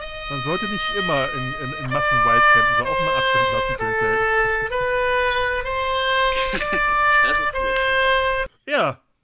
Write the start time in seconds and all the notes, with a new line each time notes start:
0.00 D#5
1.90 D5
2.84 C5
3.78 A4
4.70 B4
5.64 C5
6.59 D5
7.53 C5